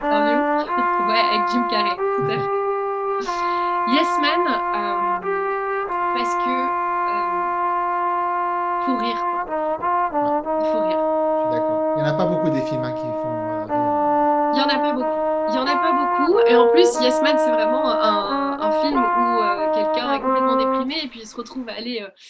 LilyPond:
\new Staff \with { instrumentName = "trombone" } { \time 4/4 \tempo 4 = 92 d'4 f'2 g'4~ | g'4 f'2. | g'4 f'2.~ | f'2~ f'8 dis'8 f'8 d'8 |
dis'1~ | dis'4 d'2 dis'4 | f'4 ais4 dis'2 | cis'8 dis'8 f'4 dis'8. cis'16 c'4 | }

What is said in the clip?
Interview. ouais, avec Jim Carrey, tout à fait. yes Man, euh, parce que faut rire, quoi. Ouais. Il faut rire. Je suis d'accord. Il n'y en a pas beaucoup des films hein, qui font euh, rire. Euh. Il n'y en a pas beaucoup. Il n'y en a pas beaucoup. Et en plus, Yes Man, c'est vraiment un, film où euh, quelqu'un est complètement déprimé et puis il se retrouve à aller